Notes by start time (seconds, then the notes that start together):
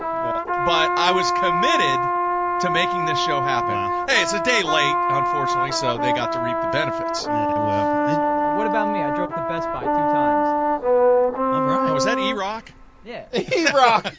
0.00 E4
0.47 F4
4.12 E4
4.66 F4
5.69 E4
5.96 D4
6.20 E4
7.23 D4
9.30 E4
9.84 D4
10.81 B3
11.35 C4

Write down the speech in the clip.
do. Yeah. but I was committed to making this show happen. Wow. Hey, it's a day late, unfortunately, so they got to reap the benefits. yeah, well, That's it- all right. What about me? I drove to Best Buy two times. all right. Oh, was that E Rock? Yeah. E-Rock.